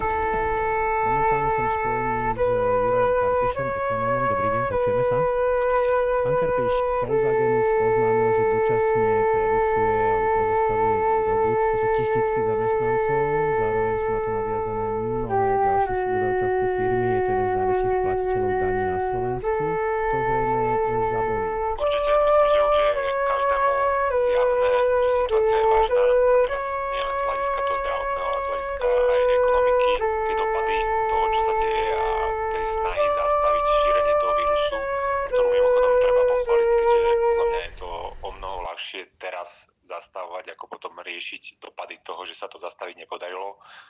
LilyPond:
\new Staff \with { instrumentName = "flute" } { \time 4/4 \tempo 4 = 51 a'2 b'4 cis''4 | b'2 a'2~ | a'1~ | a'4 g'8 fis'2~ fis'8~ |
fis'8 a'2 d''4 cis''8~ | cis''8 b'4 a'8 b'8 cis''4.~ | cis''8 b'4 a'2~ a'8 | d''4. cis''8 b'4 ais'4 | }